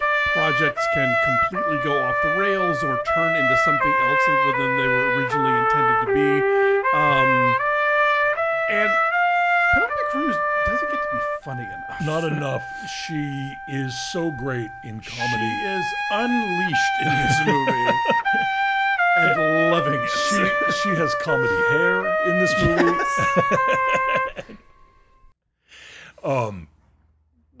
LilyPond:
\new Staff \with { instrumentName = "trumpet" } { \time 4/4 \tempo 4 = 79 d''4 e''4 d''2 | e''4 c''4 b'4 a'4 | g'4 c''4 d''4 e''4 | f''4 d''2 g''4~ |
g''1 | gis''2 g''4 ais''4 | g''4 f''8 dis''8 d''2 | ais'4 dis''4 cis''4 c''4 | }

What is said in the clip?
projects can completely go off the rails or turn into something else than they were originally intended to be. Um, and Penelope Cruz doesn't get to be funny enough. Not enough. She is so great in comedy. She is unleashed in this movie and loving it. she she has comedy hair in this movie. um,